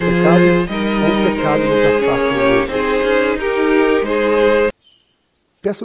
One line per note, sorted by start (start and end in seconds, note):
0.00 0.66 F3
0.00 0.69 F4
0.00 0.65 G#4
0.00 0.67 C5
0.67 1.35 G3
0.67 1.98 D#4
0.67 1.69 A#4
0.67 1.34 D#5
1.35 2.03 G#3
1.35 2.00 C5
1.69 2.34 G#4
1.98 2.67 A#3
1.98 2.66 C#4
1.98 2.67 C#5
2.34 2.67 G4
2.67 3.00 C4
2.67 4.70 D#4
2.67 3.38 G#4
2.67 3.37 C5
3.03 3.36 C#4
3.36 4.01 D#4
3.36 4.06 G4
3.36 4.04 A#4
4.01 4.69 G#3
4.01 4.70 C5
4.08 4.70 G#4